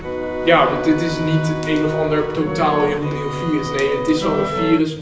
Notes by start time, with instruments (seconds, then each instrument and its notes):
0.00 bassoon B2, horn D#4, violin F#4, oboe B4
1.79 bassoon D#3
2.40 bassoon F#3, horn A#3, oboe C#5
3.00 horn B3, bassoon B3, oboe D#5
4.19 bassoon G3, violin G4, oboe E5
4.50 bassoon F#3, violin A4